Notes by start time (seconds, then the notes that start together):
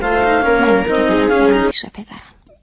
0.00 A3 F4 C5 F5
0.24 D#4
0.41 A#3 C#4 A#4
0.87 C4 D#4 D#5
1.08 G#4
1.27 C#4 F5
1.50 D#4 A#5